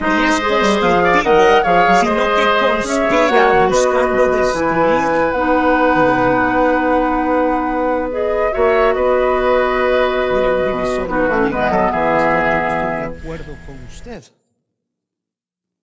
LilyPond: <<
  \new Staff \with { instrumentName = "flute" } { \time 4/4 \tempo 4 = 146 dis''2 f''4 fis''4 | f''4 dis''2 e''4 | fis''4 dis''2 gis''4~ | gis''4 fis''2.~ |
fis''2.~ fis''8. dis''16~ | dis''8. e''4 dis''2~ dis''16~ | dis''2. b'4 | dis''4 e''2. | }
  \new Staff \with { instrumentName = "oboe" } { \time 4/4 c''2~ c''8 d''8 dis''4 | cis''4 c''2 cis''4~ | cis''4 b'2.~ | b'1~ |
b'1~ | b'8. cis''4 b'2~ b'16~ | b'2. fis'4 | b'8 a'8 gis'2. | }
  \new Staff \with { instrumentName = "clarinet" } { \time 4/4 dis'4 gis'2 ais'4 | gis'1 | fis'2. e'4~ | e'4 dis'2.~ |
dis'2.~ dis'8. gis'16~ | gis'8. fis'2.~ fis'16~ | fis'2. dis'8 cis'8 | b1 | }
  \new Staff \with { instrumentName = "bassoon" } { \time 4/4 gis4. g8 f4 dis4 | f8 fis8 gis2 cis'8 b8 | ais4 b4 b,4 e4~ | e4 b2.~ |
b1~ | b8. ais4 b2~ b16~ | b2 b,4 b8 a8 | gis8 fis8 e2. | }
>>